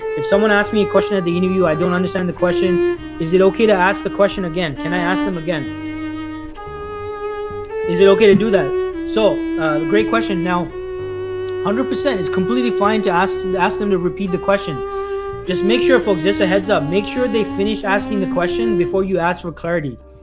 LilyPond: \new Staff \with { instrumentName = "viola" } { \time 4/4 \tempo 4 = 101 a'4 gis'4 g'2 | f'4 dis'2. | d'4 dis'2 gis'4~ | gis'4 a'4 fis'4 e'4~ |
e'2 fis'2~ | fis'1 | g'2 f'4 dis'4 | cis'2 c'4 f'4 | }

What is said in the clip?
if someone asks me a question at the interview, I don't understand the question. Is it okay to ask the question again? Can I ask them again? Is it okay to do that? So, uh, great question. Now, 100% is completely fine to ask ask them to repeat the question just make sure, folks, just a heads up, make sure they finish asking the question before you ask for clarity.